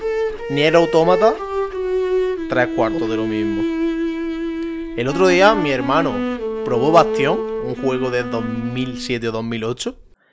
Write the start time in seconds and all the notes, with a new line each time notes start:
0.00 A4
0.38 A#4
1.03 A4
1.37 G4
1.72 F#4
2.37 E4
5.07 C#4
5.39 D4
5.77 C#4
6.09 B3
6.39 A3
7.76 B3